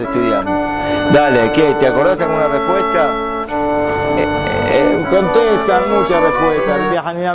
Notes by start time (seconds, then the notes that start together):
0.00 C#4 E4 A4 E5
0.43 D4 F#5
1.35 D3
2.17 A3 C#4 E5
3.47 D3 D4 F#5
4.76 D4
5.01 C#4 E4
5.20 B3 D4 D5
5.46 A3 C#4
5.66 G#3 B3 E5
5.87 A#3 C#4 C#5
6.09 B3 D4 D5
6.33 F#4 B4
6.52 E3 G4 C#5
6.64 F#3
6.74 F#4 A#4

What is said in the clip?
estudiando. Dale, ¿qué? ¿Te acordás alguna respuesta? Eh, eh, contestan muchas respuestas. Hanina